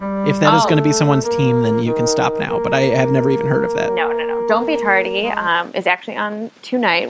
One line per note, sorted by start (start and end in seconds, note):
0.00 0.61 G3
0.62 1.23 A3
1.23 1.84 A#3
1.84 2.45 D#3
2.47 5.21 A#3
5.21 5.48 G#3